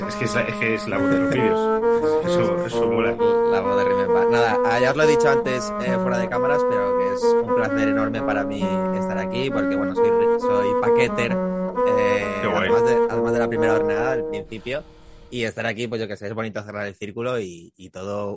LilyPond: \new Staff \with { instrumentName = "bassoon" } { \time 4/4 \tempo 4 = 133 gis2 cis'4 a4 | ais8 dis8 f4 ais,4 ais4 | b4 ais4 b4 ais4 | gis4 fis4 b2 |
ais8 b8 cis'4 cis4 fis4~ | fis4 cis'4 ais4 b4 | ais8 gis8 fis4 b4 gis4 | ais4 ais,4 dis2 | }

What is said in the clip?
Es que es, es que es la voz de los vídeos. Eso, eso mola. La voz de Remember. Nada, ah, ya os lo he dicho antes eh, fuera de cámaras, pero que es un placer enorme para mí estar aquí, porque bueno, soy, soy paqueter, eh, además, de, además de la primera jornada, del principio, y estar aquí, pues yo que sé, es bonito cerrar el círculo y, y todo